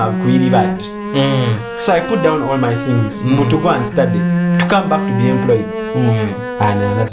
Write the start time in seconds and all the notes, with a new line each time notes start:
0.00 F#3
0.76 G#3
1.56 A#3
1.98 C4
2.36 C#4
3.12 G#3
3.92 F3
4.70 G3
5.49 A3
6.28 B3